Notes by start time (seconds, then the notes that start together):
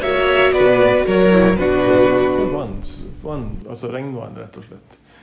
0.00 A#3 F#4 C#5 E5
0.52 B3 B4 D5
1.06 F#3 A#4 C#5
1.31 E4
1.56 B2 D4 F#4 B4